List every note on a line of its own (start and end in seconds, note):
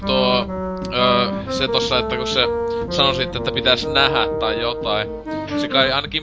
0.01 0.46 G3
0.46 0.94 F#3
0.97 1.44 G3
1.45 1.66 C4
1.66 1.89 A#3
1.89 2.36 A3
2.40 2.86 A#3
2.86 3.33 F3
3.33 3.80 A#2
3.80 5.23 D#3
5.25 5.49 D#4
5.49 5.69 D4
5.69 5.93 C4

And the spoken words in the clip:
tuo... Öö, se tossa, että kun se sanoi sitten, että pitäisi nähdä tai jotain. Se kai ainakin